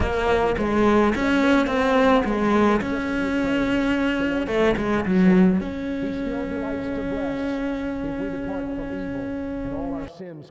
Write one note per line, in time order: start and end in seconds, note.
0.00 0.55 A#3
0.58 1.14 G#3
1.15 1.66 C#4
1.66 2.22 C4
2.24 2.80 G#3
2.81 4.47 C#4
4.47 4.75 A3
4.76 5.04 G#3
5.05 5.60 F#3
5.60 10.08 C#4